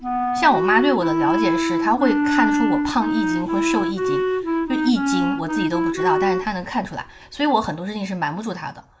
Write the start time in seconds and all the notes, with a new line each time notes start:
0.00 B3
0.49 F#4
0.97 E4
1.95 D4
2.96 D#4
3.44 E4
3.94 F#4
4.43 E4
4.66 D#4
4.91 C#4
5.45 D#4
5.69 E4
5.93 F#4